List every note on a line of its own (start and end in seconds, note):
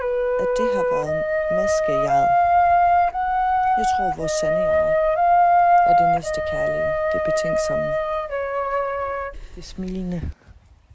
0.00 1.03 B4
1.04 2.07 D#5
2.07 3.10 F5
3.11 4.15 F#5
4.19 5.15 D#5
5.15 6.19 F5
6.22 8.29 D#5
8.29 9.32 C#5